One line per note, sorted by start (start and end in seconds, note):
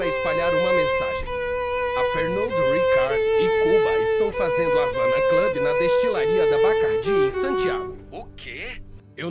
0.00 1.22 C5
1.25 2.48 B4
2.49 3.08 C5
3.08 4.31 A4
4.33 4.93 B4
4.93 5.53 C5
5.53 6.14 B4
6.14 7.04 A4
7.04 7.33 G4
7.33 7.94 F#4